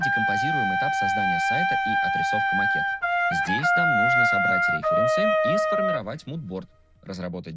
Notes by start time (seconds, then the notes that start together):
0.00 G5
3.01 F5
3.31 G5
3.46 G#5
3.62 F5
4.82 D#5